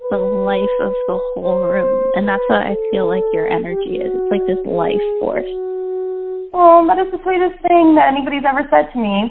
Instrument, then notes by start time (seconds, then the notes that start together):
horn
0.00 B4
1.41 C5
2.22 B4
2.65 A4
3.67 G4
3.85 F#4
4.66 G#4
5.30 F#4